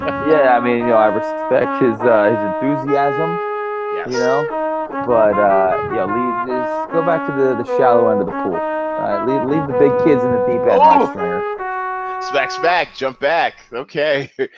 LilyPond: \new Staff \with { instrumentName = "trombone" } { \time 4/4 \tempo 4 = 150 cis'2 dis'2 | cis'4 dis'2~ dis'16 gis'8.~ | gis'2~ gis'16 ais'4 dis'8.~ | dis'16 cis'8 dis'8 f'8 g'8 gis'8 fis'8 f'8.~ |
f'16 dis'4 cis'2 b8.~ | b8. cis'8 dis'4. e'8 dis'8 cis'16~ | cis'16 b2~ b8. cis'4 | gis'4 fis'2. | }